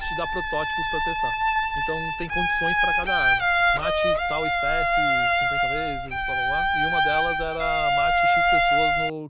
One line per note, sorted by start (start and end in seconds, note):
0.00 2.28 A5
2.29 3.04 G#5
3.06 3.39 G5
3.39 3.77 F5
3.81 4.18 D#5
4.18 6.08 F5
6.10 7.59 G5
7.59 9.10 F5